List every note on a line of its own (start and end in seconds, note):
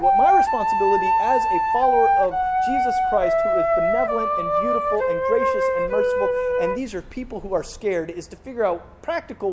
0.00 0.45 G5
0.45 1.81 A5
1.81 2.26 G5
2.30 3.20 F#5
3.20 4.07 E5
4.07 4.98 D5
4.99 5.88 C5
5.88 6.79 B4